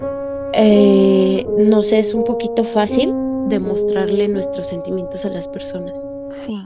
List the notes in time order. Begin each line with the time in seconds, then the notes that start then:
0.00 C#4
0.72 C4
1.45 G#3
2.13 A#3
2.89 C4
3.63 G#3
4.33 C#4